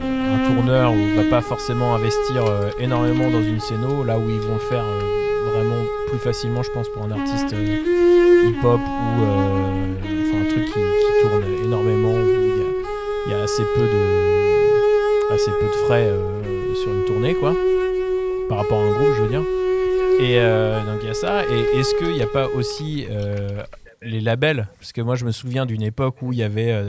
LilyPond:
\new Staff \with { instrumentName = "viola" } { \time 4/4 \tempo 4 = 84 c'4 dis'4 gis'2 | dis'4 gis'2.~ | gis'2 cis'8 dis'8 f'4 | cis'2 dis'4 gis'4 |
fis'2 gis'2~ | gis'2. fis'4~ | fis'2 gis'4 fis'4~ | fis'4 gis'2. | }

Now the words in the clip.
un tourneur va pas forcément investir énormément dans une scéno, là où ils vont le faire vraiment plus facilement, je pense, pour un artiste hip-hop ou euh, enfin un truc qui, qui tourne énormément, où il y a, y a assez peu de assez peu de frais euh, sur une tournée, quoi, par rapport à un groupe, je veux dire. Et euh, donc il y a ça. Et est-ce qu'il n'y a pas aussi les labels Parce que moi je me souviens d'une époque où il y avait euh,